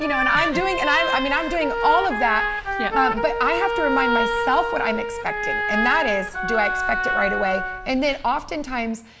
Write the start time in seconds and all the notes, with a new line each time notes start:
0.00 D5
0.52 C5
1.59 A#4
2.08 G#4
2.64 G4
2.90 A4
3.15 A#4
5.25 G#4
6.33 F#4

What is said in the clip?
You know, and I'm doing, and I'm, I mean, I'm doing all of that. Yeah. Um, but I have to remind myself what I'm expecting. And that is, do I expect it right away? And then oftentimes,